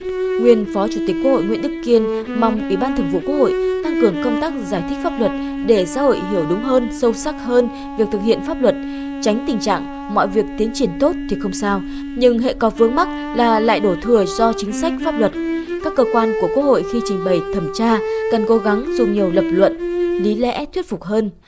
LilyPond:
\new Staff \with { instrumentName = "viola" } { \time 4/4 \tempo 4 = 94 fis'4 e'2 a8 b8 | cis'4 fis'4 e'8 d'8 cis'4~ | cis'4 d'2 cis'4~ | cis'1~ |
cis'1 | d'2 g'4 c'8 d'8 | e'8 f'16 g'16 a'4 g'2 | a'4 g'8 f'8 e'4 f'4 | }